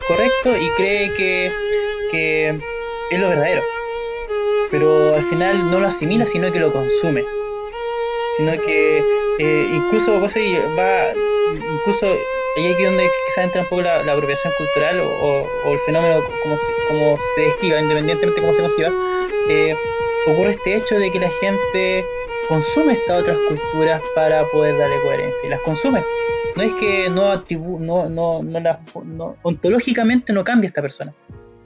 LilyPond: \new Staff \with { instrumentName = "violin" } { \time 4/4 \tempo 4 = 70 c''8 ais'8 gis'2 ais'4~ | ais'4 gis'8 fis'8 f'4 gis'4~ | gis'4 ais'4 gis'4 f'4 | ais'4 gis'8 ais'8 c''2 |
cis''2 b'4 ais'4 | b'8 ais'8 gis'4 fis'8 gis'8 ais'4 | b'2 ais'4 gis'8 ais'8 | b'2 ais'4 fis'4 | }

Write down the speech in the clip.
correcto y cree que, es lo verdadero. Pero al final no lo asimila, sino que lo consume. Sino que eh, incluso pues, va, incluso ahí aquí donde quizás entra un poco la, apropiación cultural o, el fenómeno como se, como se describa, independientemente de cómo se conciba, eh, ocurre este hecho de que la gente consume estas otras culturas para poder darle coherencia y las consume. No es que no, atribu no, no, no, las- no- ontológicamente no cambia esta persona.